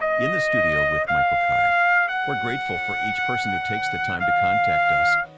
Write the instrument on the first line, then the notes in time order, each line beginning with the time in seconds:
trumpet
0.00 D#5
1.07 F5
2.08 F#5
4.20 F5